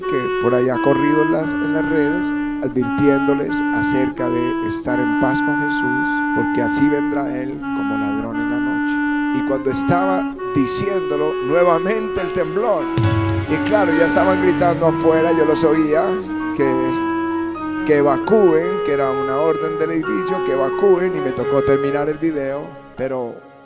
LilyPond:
\new Staff \with { instrumentName = "clarinet" } { \time 4/4 \tempo 4 = 87 fis'4 e'4 d'2 | cis'4 d'4 e'4 d'4~ | d'2. cis'4 | d'2 cis'4 fis'4~ |
fis'2~ fis'8 e'4 d'8~ | d'4. e'4. fis'8 dis'8 | e'4. dis'8 e'8 fis'8 gis'4~ | gis'4 fis'2 gis'4 | }